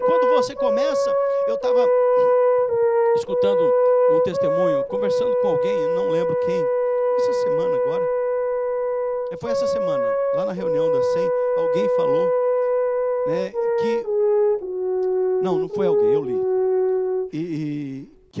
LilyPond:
\new Staff \with { instrumentName = "horn" } { \time 4/4 \tempo 4 = 111 b'4 cis''2 b'4~ | b'4 ais'4 b'2 | cis''4 b'2.~ | b'1~ |
b'4. cis''2 b'8~ | b'1~ | b'4 ais'4 gis'4 fis'4~ | fis'4 gis'4 fis'2 | }